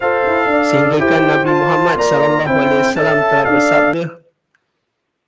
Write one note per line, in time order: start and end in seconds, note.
0.00 0.25 F4
0.00 0.99 A4
0.00 0.48 C5
0.00 0.95 F5
0.26 0.46 E4
0.46 0.95 D4
0.46 0.99 D5
0.99 1.46 E4
0.99 1.46 G4
0.99 1.96 C5
0.99 1.45 G5
1.45 1.95 F4
1.45 2.44 F4
1.45 1.94 A5
1.95 2.45 A#3
1.95 2.45 D5
1.95 2.45 A#5
2.45 2.95 C4
2.45 2.94 E4
2.45 2.96 C5
2.45 2.95 G5
2.95 3.44 C#4
2.95 3.94 A4
2.95 3.45 E5
2.95 3.44 A5
3.44 3.94 D4
3.44 3.94 D5
3.44 3.93 F5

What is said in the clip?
Sehingga kan Nabi Muhammad sallallahu alaihi wasallam telah bersabda